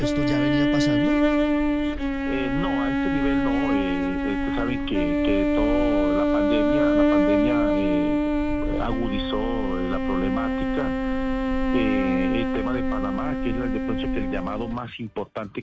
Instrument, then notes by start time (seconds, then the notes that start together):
viola
0.00 D4
1.98 C#4
4.92 D4
8.87 C4